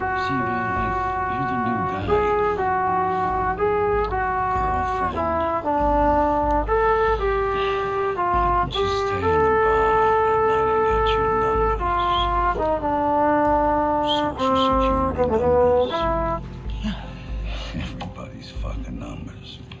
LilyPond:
\new Staff \with { instrumentName = "trombone" } { \time 4/4 \tempo 4 = 117 fis'1 | gis'4 fis'2 gis'4 | fis'2 e'4 d'4~ | d'4 a'4 g'2 |
f'4 g'4 a'2~ | a'2. f'4~ | f'8 dis'8 d'2. | c'4. b16 a16 b4 e'4 | }